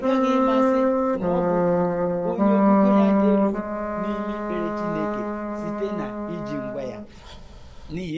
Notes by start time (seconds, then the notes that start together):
0.00 C4
1.20 F3
2.36 G3
3.52 G#3